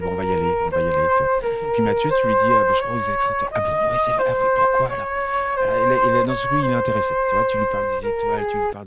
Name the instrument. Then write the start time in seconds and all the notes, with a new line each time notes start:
flute
0.00 A#4
0.71 C5
1.41 A#4
2.10 C5
2.79 C#5
3.51 D#5
4.18 C5
4.89 C#5
5.56 C5
6.28 C#5
6.62 C5
8.02 A#4
8.37 G#4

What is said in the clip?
bon on va y aller on va y aller tu vois. Puis Mathieu tu lui dis ah, bah, je crois aux extraterrestres ah bon ouais c'est vrai ah, pourquoi alors, alors il, est, dans ce coup il est intéressé tu vois tu lui parles des étoiles tu lui parles